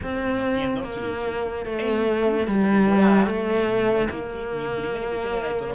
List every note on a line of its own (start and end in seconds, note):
0.03 0.83 C4
0.83 1.65 A#3
1.65 2.47 A3
2.47 3.26 G3
3.26 4.08 A3
4.10 5.74 A#3